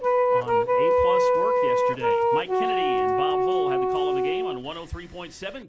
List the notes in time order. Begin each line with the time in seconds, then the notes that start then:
0.00 B4
0.45 A#4
0.65 B4
2.00 A#4
2.44 F#4